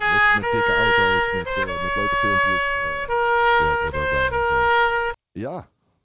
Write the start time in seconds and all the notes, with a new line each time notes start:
0.00 G#4
0.42 A#4
1.45 C5
1.66 C#5
3.08 A#4
3.92 C5
4.31 A#4